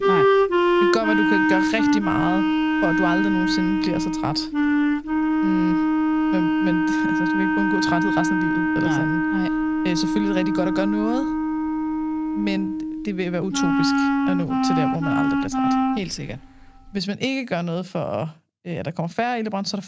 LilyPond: \new Staff \with { instrumentName = "clarinet" } { \time 4/4 \tempo 4 = 120 g'4 f'4 dis'4. d'8 | dis'1~ | dis'4 d'4 dis'2~ | dis'1~ |
dis'1~ | dis'1~ | dis'2. cis'4~ | cis'4 c'4 cis'4 c'4 | }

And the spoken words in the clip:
Nej. Det være, at du kan gøre rigtig meget, for at du aldrig nogensinde bliver så træt. Mm, men men altså, du kan ikke undgå træthed resten af livet. Eller Nej. sådan. Nej. Øh, selvfølgelig er det rigtig godt at gøre noget, men det vil være utopisk at nå til der, hvor man aldrig bliver træt. Helt sikkert. Hvis man ikke gør noget for, øh, at der kommer færre ildebrand, så er der